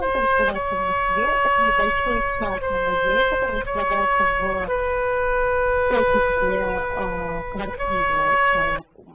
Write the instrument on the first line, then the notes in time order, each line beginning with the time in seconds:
oboe
0.00 C5
0.54 C#5
2.61 C5
3.65 C#5
4.67 B4
7.78 C#5